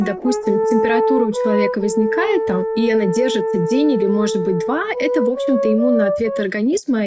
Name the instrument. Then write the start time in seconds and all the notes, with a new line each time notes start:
horn
0.00 F#4
0.24 G#4
0.43 A4
1.32 B4
1.79 A4
4.91 B4
5.33 C#5
5.78 D5
6.23 C#5